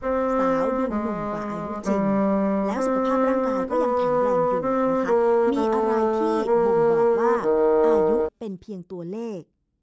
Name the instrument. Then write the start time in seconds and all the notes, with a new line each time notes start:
bassoon
0.02 C4
0.89 G#3
1.85 G3
2.75 C4
3.69 B3
4.62 C4
5.06 A#3
5.55 A3
6.45 A#3
7.41 D#3